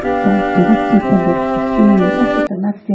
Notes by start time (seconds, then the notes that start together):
0.00 B3 D4 G4 F5
1.00 C4 E5
1.98 B3 D4 D5